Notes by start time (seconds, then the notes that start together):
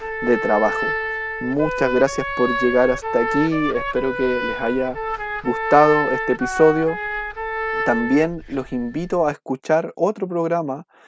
0.00 A4
1.58 B4
2.06 C#5
3.02 A4
3.51 D5
3.73 C#5
3.94 B4
4.94 A4
5.18 G#4
5.44 A4
6.39 F#4
6.86 G#4
7.35 A4